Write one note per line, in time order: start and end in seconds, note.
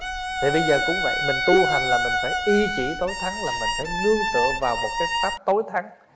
0.00 3.07 F#5
3.07 3.84 A#5
3.84 4.61 A5
4.61 5.37 A#5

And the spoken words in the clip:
thì bây giờ cũng vậy, mình tu hành là mình phải y chỉ tối thắng, là mình phải nương tựa vào một cái pháp tối thắng.